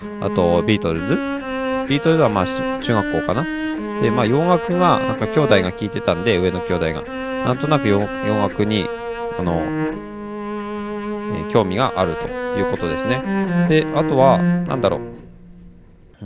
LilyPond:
\new Staff \with { instrumentName = "cello" } { \time 4/4 \tempo 4 = 127 gis2 cis'4 c'4 | ais4 c'4 d'4 dis'4 | gis4 ais4 c'4 a4 | ais2. c'4 |
cis'4 c'4 ais2 | dis4 gis2.~ | gis4 ais4 b4 c'4 | g8 f8 dis4 f4 ais,4 | }